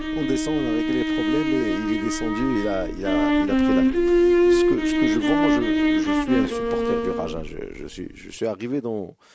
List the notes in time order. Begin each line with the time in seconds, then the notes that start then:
0.00 D#4
3.05 D4
3.48 C4
3.93 F4
4.77 D#4
5.21 D4
5.61 D#4
6.05 D4
6.26 C4
6.50 A#3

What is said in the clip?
On descend, on a réglé les problèmes et il est descendu, il a, il a, il a pris la coupe. Ce que, ce que je vois, moi, je, je suis un supporter du Raja. Je, je suis, je suis arrivé dans,